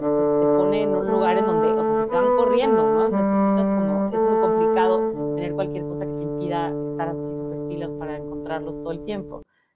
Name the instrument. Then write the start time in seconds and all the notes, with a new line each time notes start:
bassoon
0.00 D3
1.05 A3
2.08 B3
2.60 A3
3.09 G3
4.10 A3
5.12 D3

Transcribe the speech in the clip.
pues te pone en un lugar en donde, o sea, se te van corriendo, ¿no? Necesitas como, es muy complicado tener cualquier cosa que te impida estar así súper pilas para encontrarlos todo el tiempo.